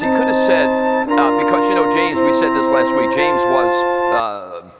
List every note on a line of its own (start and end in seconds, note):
0.00 1.05 C4
0.00 1.05 D#4
0.00 1.07 C5
0.00 1.05 A5
1.05 2.10 D4
1.05 2.11 F4
1.05 2.12 A#4
1.05 3.17 A#5
2.11 3.16 C4
2.11 3.14 E4
2.11 4.20 C5
3.14 4.19 F4
3.14 4.20 F4
3.14 4.20 A5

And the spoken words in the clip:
He could have said, uh, because, you know, James, we said this last week, James was, uh,